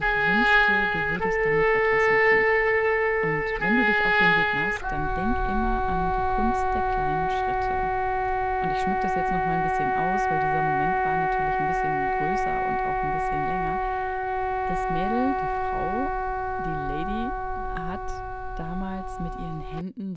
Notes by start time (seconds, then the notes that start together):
0.00 G#4
1.19 A4
3.59 G#4
4.81 F#4